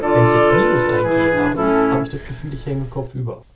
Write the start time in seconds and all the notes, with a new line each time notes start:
0.00 D3 F4 A4 D5
0.51 B4
1.03 E3 E4 G#4
1.31 D4
1.55 A2 C#4 E4 A4